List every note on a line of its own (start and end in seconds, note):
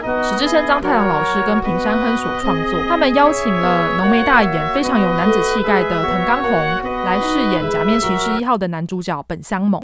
0.00 0.80 B3
0.00 0.40 D#4
0.00 0.82 D#5
0.06 0.43 F#4
0.43 0.83 E4
0.43 0.82 G#4
0.80 1.60 F#3
0.80 2.43 F#4
0.80 1.62 A#4
0.80 1.62 C#5
1.62 2.42 B3
1.62 2.43 B4
1.62 3.23 D#5
2.42 3.22 C4
2.42 4.00 G#4
2.42 3.24 D#5
3.23 3.62 C#4
3.23 4.83 C#5
3.23 4.02 E5
3.62 4.01 B3
4.00 4.81 A#3
4.00 5.60 F#4
4.00 4.40 F#5
4.40 4.80 E5
4.81 5.21 B3
4.81 6.02 B4
4.81 5.62 D#5
5.24 5.64 A3
5.62 6.04 G#3
5.62 6.02 G#4
5.62 6.42 E5
6.02 6.42 B3
6.02 7.61 F#4
6.02 6.82 C#5
6.42 6.82 A#3
6.42 6.83 F#5
6.83 7.20 B3
6.83 8.01 B4
6.83 7.60 D#5
7.20 7.60 D#4
7.60 8.01 G#3
7.60 8.01 E4
7.60 8.40 E5
8.01 8.40 F#3
8.01 8.40 F#4
8.01 8.40 A#4